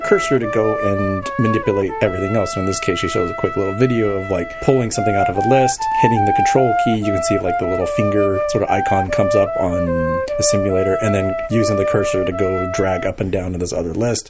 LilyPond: \new Staff \with { instrumentName = "flute" } { \time 4/4 \tempo 4 = 146 e''4 d''2 cis''4 | b'8 a'8 e''2.~ | e''1 | f''4 g''4 a''4 g''4 |
f''4 e''4 f''8 e''8 d''4~ | d''4 g''4 d''4 e''8 d''8 | c''4 d''4 e''2 | d''2 e''2 | }